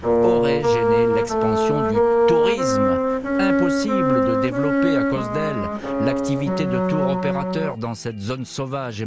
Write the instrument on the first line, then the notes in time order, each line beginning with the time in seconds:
bassoon
0.03 A#2
0.61 A#3
1.28 A3
1.93 A#3
2.56 C4
3.23 C#4
3.86 C4
4.50 C#4
5.14 G#3
5.82 C#3
6.45 F#3